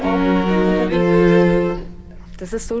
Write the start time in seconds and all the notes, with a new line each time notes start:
0.00 F#3 C#4 F#4 A#4
0.49 D#4
0.89 F3 F4 A4 C5